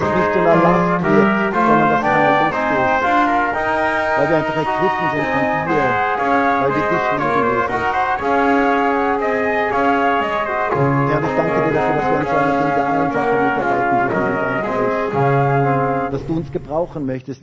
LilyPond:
<<
  \new Staff \with { instrumentName = "flute" } { \time 4/4 \tempo 4 = 119 c''4 d''4 e''4 f''4 | g''4 gis''8 g''8 f''4 g''4~ | g''8. ais''4. gis''4 fis''8.~ | fis''16 f''4 dis''4 cis''4 fis''8.~ |
fis''16 f''4. fis''8 gis''4 f''8.~ | f''16 dis''4 cis''4 dis''4 fis''8.~ | fis''16 f''4.~ f''16 fis''4 f''4 | dis''2 f''2 | }
  \new Staff \with { instrumentName = "trumpet" } { \time 4/4 gis'2 ais'4 c''4 | d''4 c''4. ais'4.~ | ais'4~ ais'16 dis''2 c''8.~ | c''16 cis''4 c''4 cis''8 c''8 ais'8 c''16~ |
c''16 cis''2 dis''4 cis''8.~ | cis''8. c''8 gis'2~ gis'8.~ | gis'2 ais'4 f'4 | ais'4 gis'2. | }
  \new Staff \with { instrumentName = "trombone" } { \time 4/4 dis'4 f'4 g'4 f'4 | d'4 dis'4 f'4 dis'4~ | dis'4~ dis'16 fis'4 dis'4 gis'8.~ | gis'4.~ gis'16 fis'8 f'4 fis'8.~ |
fis'16 gis'2.~ gis'8.~ | gis'8. fis'8 f'4 dis'8 cis'8 dis'8 c'16~ | c'16 cis'2.~ cis'8.~ | cis'4 c'4 cis'4 c'4 | }
  \new Staff \with { instrumentName = "double bass" } { \time 4/4 gis4 f4 g4 a4 | b4 c'4 d'4 dis'4~ | dis'2~ dis'16 c'4 gis8.~ | gis16 cis'4 gis4 ais4 dis'8.~ |
dis'16 cis'2 c'4 cis'8.~ | cis'16 gis4 cis4 c'8 ais8 c'8 gis16~ | gis16 cis'4.~ cis'16 ais4 gis4 | fis4 gis4 cis2 | }
>>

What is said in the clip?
es nicht zu einer Last wird, sondern dass es eine Lust ist, weil wir einfach ergriffen sind von dir weil wir dich lieben, Jesus. Herr, ich danke dir dafür, dass wir an so einer genialen Sache mitarbeiten dürfen wie dein Reich. Dass du uns gebrauchen möchtest,